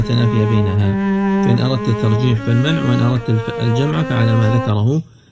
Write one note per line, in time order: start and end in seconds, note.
0.01 0.80 G#3
0.82 1.57 G3
1.57 2.36 G#3
2.36 3.15 C#4
3.16 3.94 A#3
3.94 4.71 C4